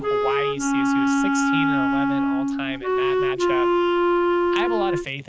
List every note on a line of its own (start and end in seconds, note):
0.00 0.55 G#4
0.55 2.80 C#4
2.81 3.36 F#4
3.36 5.04 F4